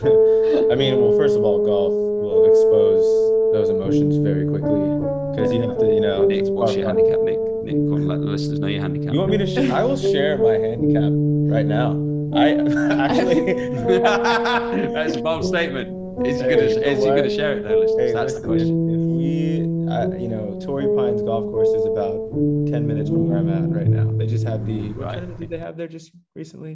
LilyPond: \new Staff \with { instrumentName = "tuba" } { \time 4/4 \tempo 4 = 78 a4 gis2 a4~ | a4 d4 d'8 cis'8 b8 a8 | g4 a4 d2 | fis4 g8 a8 d2 |
d'4 b4 ais2 | fis4 b8 a8 gis4 a4 | e2 fis4 gis4 | a4 d4 e4 a,4 | }